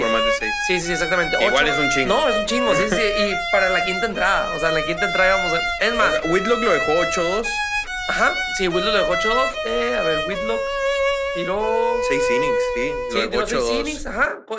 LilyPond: \new Staff \with { instrumentName = "violin" } { \time 4/4 \tempo 4 = 145 cis''4 gis''4 fis''2 | f''4 dis''4 cis''4 dis''4 | f''2 dis''2 | f''2 dis''4 e''4~ |
e''2 gis''4 fis''4~ | fis''4 dis''4 e''4 dis''4~ | dis''4 cis''2. | b'1 | }